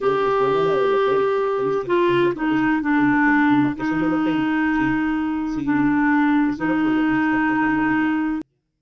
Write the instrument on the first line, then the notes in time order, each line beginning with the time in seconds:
clarinet
0.00 G4
1.86 F4
2.35 D#4
2.81 D4
3.75 D#4
5.63 D4
6.56 D#4